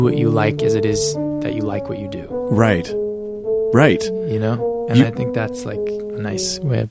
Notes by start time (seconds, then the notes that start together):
0.01 D3
0.57 A3
1.14 D4
1.70 C#4
2.30 B3
2.86 G#3
3.43 A3
4.58 A#3
5.15 B3
5.70 G#3
6.29 F#3